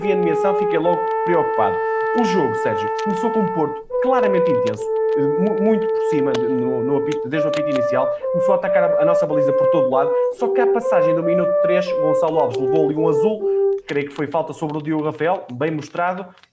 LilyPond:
\new Staff \with { instrumentName = "horn" } { \time 4/4 \tempo 4 = 139 gis'2 a'2~ | a'1~ | a'4 b'2 a'4~ | a'1~ |
a'4 d''2 c''4 | d''4. c''4. b'4 | g'4 c''4 d''4. c''8~ | c''8 b'8 g'4 a'4 g'4 | }